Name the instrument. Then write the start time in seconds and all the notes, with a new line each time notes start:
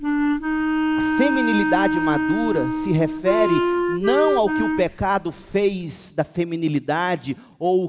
clarinet
0.00 D4
0.39 D#4
3.23 F4
4.00 G4
4.42 D#4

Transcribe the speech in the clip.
A feminilidade madura se refere não ao que o pecado fez da feminilidade ou o